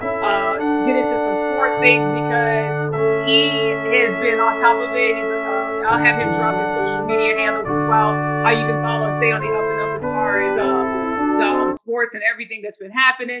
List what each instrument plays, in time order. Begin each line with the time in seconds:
0.00 tuba C#4, trombone E4, horn A4, trumpet E5
0.56 trombone D4, tuba D4, trumpet F#5
1.76 tuba D3
2.91 tuba A3, trombone C#4, trumpet E5
5.87 tuba D3, trombone D4, trumpet F#5
6.20 tuba E3
6.49 tuba F#3
6.76 tuba G3
7.05 tuba A3, trumpet E5
7.34 trombone C#4
7.64 tuba D3, trombone F#4, trumpet D5
9.39 tuba A3, trombone E4, trumpet C5
10.00 tuba B3, trombone D4, trumpet B4
10.30 horn G4
10.58 tuba C4, trombone E4, trumpet A4
10.90 horn F#4
11.03 horn E4
11.17 tuba D4, trombone D4, horn F#4
11.47 trombone C4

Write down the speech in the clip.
uh, get into some sports things because he has been on top of it. He's. Uh, I'll have him drop his social media handles as well. How you can follow and stay on the up and up as far as uh, the, all the sports and everything that's been happening.